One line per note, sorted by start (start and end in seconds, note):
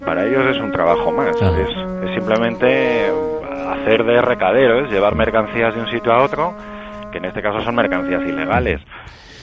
0.00 0.86 C#4
0.86 1.72 A#3
1.73 2.58 F#3
2.58 3.42 D#3
3.42 4.27 C#3
4.28 7.69 G#3
7.69 8.53 C#4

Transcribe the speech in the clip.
Para ellos es un trabajo más, es, es simplemente eh, hacer de recaderos, llevar mercancías de un sitio a otro, que en este caso son mercancías ilegales.